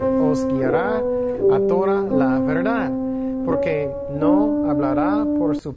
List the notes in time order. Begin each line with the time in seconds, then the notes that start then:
0.00 C4
0.68 B3
1.40 G3
2.09 C4
3.49 C#4
4.19 D4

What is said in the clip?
os guiará a toda la verdad. Porque no hablará por su